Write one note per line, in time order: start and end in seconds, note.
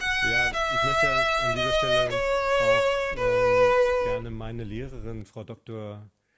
0.00 0.53 F#5
0.53 1.55 E5
1.55 2.08 D#5
2.10 3.16 C#5
3.16 4.22 B4